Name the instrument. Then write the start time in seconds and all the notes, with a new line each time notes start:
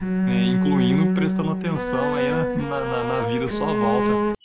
cello
0.00 F#3
1.74 B3
2.60 A#3
3.50 G#3